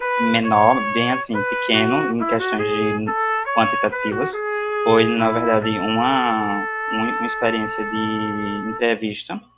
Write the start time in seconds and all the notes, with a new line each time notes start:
0.00 B4
0.43 C#5
1.33 B4
1.72 F#4
2.20 E4
2.39 F#4
2.58 G#4
3.06 A4
3.45 C#5
3.91 B4
4.11 F#4
4.33 G#4
5.18 E4
5.62 A4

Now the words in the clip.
menor, bem assim, pequeno em questões de quantitativas. Foi, na verdade, uma, uma experiência de entrevista